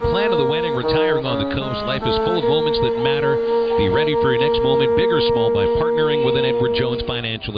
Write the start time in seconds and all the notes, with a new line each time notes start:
0.00 A#3
0.81 D#3
1.23 C#3
1.59 G#3
2.00 A3
2.40 A#3